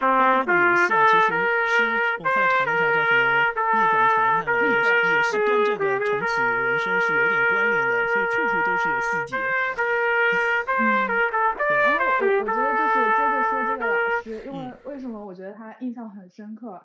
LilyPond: \new Staff \with { instrumentName = "trumpet" } { \time 4/4 \tempo 4 = 135 c'4 f'4 a'4 ais'4~ | ais'4 c''4 ais'2 | a'2 ais'2 | gis'4 g'8 gis'8 ais'2~ |
ais'1~ | ais'4 c''4 ais'2 | c''4 ais'8 a'8 d''4 c''8 g'8 | a'2. ais'4 | }